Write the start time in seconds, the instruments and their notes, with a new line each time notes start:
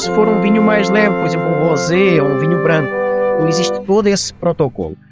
0.00 tuba F3, trombone C4, horn A4, trumpet F5
1.92 tuba G3, horn G4, trumpet D5
2.88 trombone B3
3.33 horn F4